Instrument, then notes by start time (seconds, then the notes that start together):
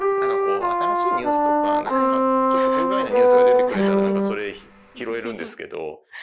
trombone
0.00 G4
0.61 F4
1.23 D4
1.89 C4
3.10 B3
3.74 G3